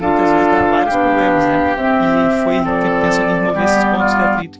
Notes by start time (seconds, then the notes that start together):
0.00 D4 F4 A4 F5
0.85 B3 D4 G4
1.75 C4 E5
2.64 F3 A4 D5
3.53 G3 B3 G4
3.98 F4